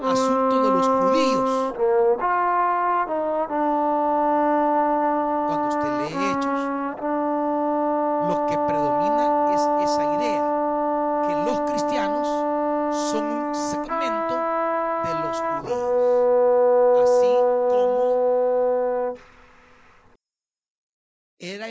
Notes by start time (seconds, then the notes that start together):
0.00 C4
1.75 A#3
2.20 F4
3.07 D#4
3.49 D4
6.10 C#4
6.98 D4
13.88 E4
15.67 B3